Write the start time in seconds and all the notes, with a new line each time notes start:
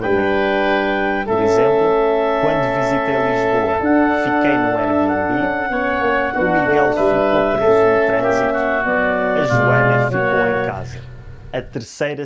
0.00 G3 D4 B4 G5
1.26 A3 C#4 A4 E5
3.78 D4 F#5
4.77 E5
5.07 F#5
5.39 C#4
5.69 B3 C#4 C#5
6.00 A#3
6.32 B3 D4 F#4
6.65 A3
6.95 G3 B4 E5
7.56 A3 C#4 A4
8.21 A#3 G4
8.52 F#4
8.85 F#3 B3 D5
9.48 B2 G#3 F4
10.09 F#3 A#3 F#4 C#5